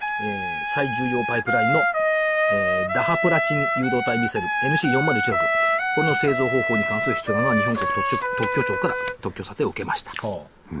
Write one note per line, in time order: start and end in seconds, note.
0.00 1.45 G#5
1.46 1.93 F5
1.93 2.88 D#5
2.88 3.82 E5
3.82 4.31 F#5
4.34 4.82 G#5
4.83 5.31 F#5
5.31 5.79 E5
5.79 6.27 F#5
6.27 7.24 E5
7.26 7.74 D5
7.75 8.21 C#5
8.21 9.18 B4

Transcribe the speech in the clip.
えー最重要パイプラインの えーダハプラチン誘導体ミサイル NC4016。これの製造方法に関する出願が日本国特許特許庁から特許査定を受けました。ほ